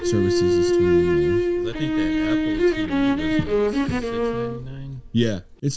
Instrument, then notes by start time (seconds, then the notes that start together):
viola
0.00 F4
1.74 D#4
2.58 F4
2.72 D#4
2.89 C#4
3.17 D#4
3.46 G#3
3.73 C#4
3.90 B3
4.02 A#3